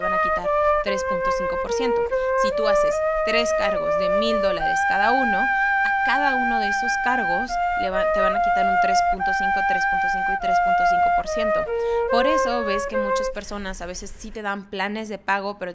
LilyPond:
\new Staff \with { instrumentName = "flute" } { \time 4/4 \tempo 4 = 144 dis''4 d''4 c''2 | ais'4 c''4 d''4 dis''4~ | dis''4 d''2 g''4~ | g''1~ |
g''2 f''4 dis''4 | f''2 g''2~ | g''4 f''2 dis''4 | ais'4 c''4 cis''4 c''4 | }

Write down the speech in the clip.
van a quitar 3.5%. Si tú haces tres cargos de mil dólares cada uno, a cada uno de esos cargos te van a quitar un 3.5, 3.5 y 3.5%. Por eso ves que muchas personas a veces sí te dan planes de pago, pero